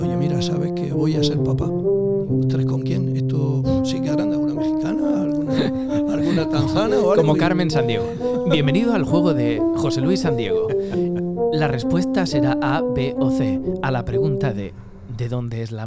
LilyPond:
\new Staff \with { instrumentName = "tuba" } { \time 4/4 \tempo 4 = 132 f2 dis8 d8 c8 f8 | g4 c2. | c'4 d'4 dis'4 d'4 | c'4 d'4 dis'4 gis4 |
dis4 ais4 b4 c'4 | d'4 e'4 c'8 ais8 a8 g8 | f4 ais4 c'4 d'4 | b4 c'4 fis4 g4 | }